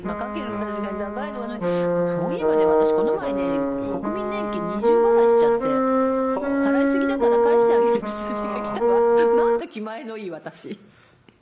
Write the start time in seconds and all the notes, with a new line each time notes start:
0.04 G#3
1.60 F3
2.38 D#3
3.19 C#3
4.01 G#3
4.81 A#3
5.59 C4
6.40 C#4
7.19 A#3
8.01 G#3
8.79 A#3